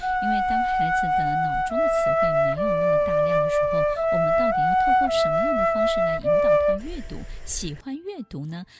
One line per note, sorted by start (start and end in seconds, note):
0.00 1.70 F#5
1.70 2.54 E5
2.56 3.96 D5
3.96 4.51 E5
4.51 5.07 F#5
5.07 6.20 E5
6.23 6.80 D5